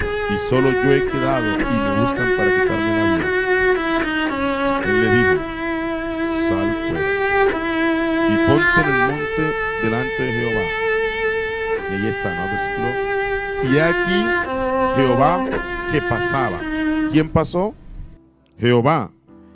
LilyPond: \new Staff \with { instrumentName = "cello" } { \time 4/4 \tempo 4 = 112 gis'4 fis'4 e'8 dis'8 cis'4 | fis'4 e'4 fis'4 e'8 dis'8 | cis'4 fis'4 e'2~ | e'4 g'4 e'2 |
f'8 g'8 a'2.~ | a'2 g'2~ | g'4. f'4. c'4~ | c'4 f'2 dis'4 | }